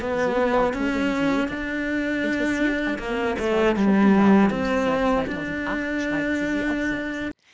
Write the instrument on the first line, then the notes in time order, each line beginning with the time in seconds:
cello
0.00 B3
0.73 C#4
1.48 D4
2.98 A#3
3.39 A3
3.76 G3
4.50 C4
5.27 D4